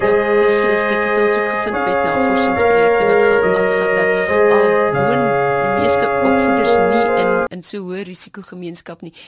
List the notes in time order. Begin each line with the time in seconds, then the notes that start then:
0.00 G#3 G#4 C5 D#5
1.70 C#4 C#5 F5
2.13 C4
2.56 A#3 A#4
2.99 G#3
3.41 F#3 D#5
4.27 G#3 G#4 C5
4.92 C#3 C#5 F5
5.77 C#4
6.20 C4
6.63 A#3
7.07 C5